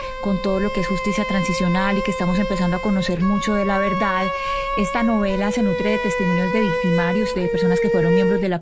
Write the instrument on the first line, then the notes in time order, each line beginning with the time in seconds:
viola
0.00 C5
3.21 C#5
5.28 B4
7.40 A#4